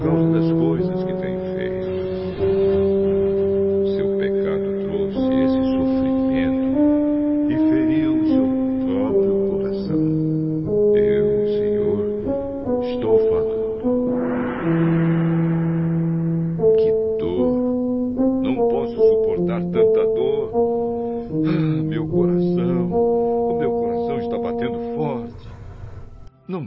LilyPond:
\new Staff \with { instrumentName = "tuba" } { \time 4/4 \tempo 4 = 76 e4 fis2 g4~ | g2~ g8 c'4.~ | c'8 d'4 dis'4 c'4 g8~ | g8 dis4 gis2 cis'8 |
b8 a4 b4 e4.~ | e4 a4 b4 c'8 ais8 | a8 f8 a4 ais4 dis4 | f4 ais2. | }